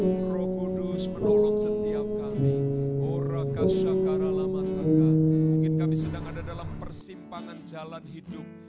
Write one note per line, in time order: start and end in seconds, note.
0.00 1.20 F#3
1.22 2.37 G#3
2.37 3.57 C#3
3.61 4.81 F#3
4.81 6.01 D#3